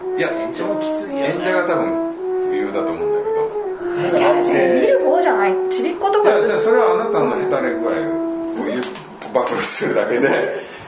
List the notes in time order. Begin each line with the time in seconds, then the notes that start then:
0.00 F#4
0.26 E4
0.53 D#4
1.05 C#4
1.37 D#4
1.62 E4
2.16 F#4
2.71 E4
2.97 G#4
3.23 A4
3.50 G#4
3.62 F#4
3.80 F4
4.84 F#4
5.97 G#4
6.49 A4
7.02 G#4
7.32 F#4
7.57 E4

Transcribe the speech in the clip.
いや演者もきついよ演者が多分理由だと思うんだけど。いや見る方じゃない。ちびっ子といかずっやじゃあそれはあなたのへたれ具合を暴露するだけで